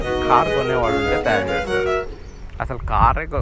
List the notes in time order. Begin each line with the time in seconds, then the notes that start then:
0.00 B3 F#4 D#5
0.06 D#4
0.22 A#3
0.43 G#3 G#4 B4
0.63 F#4 A#4
0.82 C#4 F4 G#4 F5
1.03 B3 D#4
1.22 A#3 C#4 C#5 F#5
1.45 G#3 B4 F5
1.64 F#3 F#4 A#4 F#5
1.85 E5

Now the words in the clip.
కార్ కొనేవాడు ఉంటే తయారు చేస్తాడు. అసలు కారే